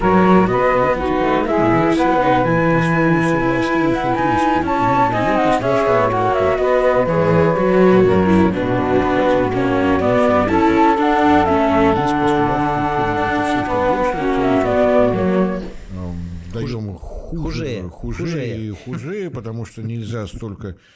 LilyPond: <<
  \new Staff \with { instrumentName = "flute" } { \time 4/4 \tempo 4 = 123 cis''4 dis''4 b'4 e''4 | fis''4 gis''2. | fis''8 gis''4 a''4 gis''8 fis''8 e''8~ | e''8 fis''8 e''8 dis''4 cis''4.~ |
cis''4. b'2 cis''8~ | cis''8 d''4 a''4 fis''4 e''8~ | e''8 fis''2.~ fis''8~ | fis''4. e''8 d''4 cis''4 | }
  \new Staff \with { instrumentName = "saxophone" } { \time 4/4 ais'4 b'4 fis'4 gis'4 | b'1~ | b'4. cis''4 dis''4 cis''8~ | cis''4. b'2~ b'8~ |
b'8 ais'4 fis'2~ fis'8~ | fis'4. a'2~ a'8~ | a'1 | b'4 fis'2. | }
  \new Staff \with { instrumentName = "viola" } { \time 4/4 fis'2 dis'4 e'4~ | e'8 dis'8 e'2.~ | e'2~ e'8 dis'4 gis'8~ | gis'8 fis'2 gis'4 fis'8~ |
fis'4 e'8 d'2 cis'8~ | cis'8 b4 e'4 d'4 cis'8~ | cis'8 d'2.~ d'8~ | d'4 cis'4 b4 ais4 | }
  \new Staff \with { instrumentName = "cello" } { \time 4/4 fis4 b4. a8 gis8 e8 | b4 e2 e'4~ | e'8 dis'4 cis'4 c'4 cis'8 | b8 ais4 b4 e4 fis8~ |
fis8 fis,4 b,4 b4 ais8~ | ais8 b4 cis'4 d'4 a8~ | a8 d2~ d8 d'4 | b4 ais4 b4 fis4 | }
>>